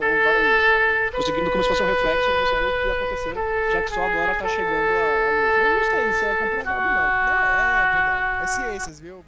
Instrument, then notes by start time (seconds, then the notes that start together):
oboe
0.00 A4
1.13 B4
3.35 A4
3.90 G#4
4.43 A4
6.64 F#4